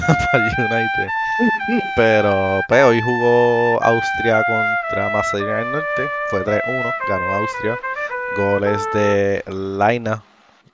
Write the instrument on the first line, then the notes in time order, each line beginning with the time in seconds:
trumpet
0.00 F5
0.52 G5
1.07 A5
1.59 G5
2.70 A5
3.80 G5
4.32 F5
4.83 E5
5.38 D5
6.46 E5
7.00 C5
7.53 B4
7.82 C5
7.95 D5
8.09 B4
8.65 A4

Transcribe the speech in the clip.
para el United. Pero, pues, hoy jugó Austria contra Macedonia del Norte. Fue 3-1, ganó Austria. Goles de Laina